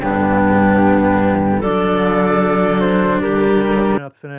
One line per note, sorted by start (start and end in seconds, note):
0.00 1.62 G2
0.00 1.62 B3
0.00 1.58 D4
0.00 1.61 G4
1.58 3.21 F#3
1.58 3.98 D4
1.58 3.18 A4
1.58 2.80 D5
2.80 3.20 C5
3.20 3.98 G3
3.20 3.98 G4
3.20 3.98 A#4